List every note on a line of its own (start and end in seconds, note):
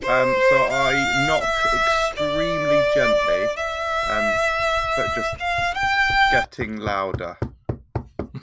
0.02 0.70 C5
0.70 1.40 F5
1.40 2.12 E5
2.16 3.56 D5
3.56 5.35 E5
5.39 5.74 F5
5.74 6.44 G5